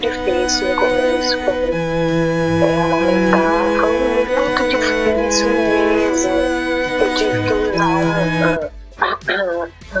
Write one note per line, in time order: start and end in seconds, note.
0.00 1.72 B3
0.00 1.71 D#4
0.00 8.56 B4
0.00 1.71 F#5
1.71 2.98 E3
1.71 4.28 E4
1.71 4.28 G#5
2.98 3.41 F#3
3.45 3.83 G#3
3.83 4.26 A3
4.27 4.70 B3
4.27 5.14 D#4
4.27 5.13 F#5
4.72 5.15 A3
5.14 5.56 G#3
5.14 6.86 E4
5.14 6.01 G#5
5.56 5.99 A3
5.99 7.70 B3
5.99 7.72 F#5
6.86 7.71 D#4
7.72 8.56 E3
7.72 8.16 E4
7.72 8.56 G#5
8.16 8.56 D#4